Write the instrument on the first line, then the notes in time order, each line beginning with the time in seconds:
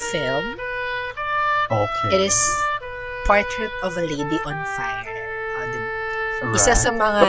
oboe
0.00 A#4
0.57 B4
1.16 D5
1.69 E5
2.26 D5
2.80 B4
4.18 A4
4.48 G4
5.05 A4